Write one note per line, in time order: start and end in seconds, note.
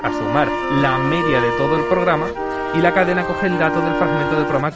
0.00 0.58 D4
0.00 2.34 F4
0.00 2.34 D5
0.00 2.31 A#5
0.60 1.18 C4
1.19 2.35 A#3
2.34 3.48 D#4
2.34 3.47 G4
2.34 3.18 A#4
2.34 4.63 G5
3.18 3.47 C5
3.47 4.63 D4
3.47 4.63 F4
3.47 4.63 A#4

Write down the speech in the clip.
a sumar la media de todo el programa y la cadena coge el dato del fragmento del programa